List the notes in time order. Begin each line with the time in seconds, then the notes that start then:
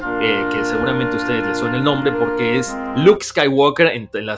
0.00 A#2 D4 F4 A#4
2.11 A#3
2.65 G#3 C4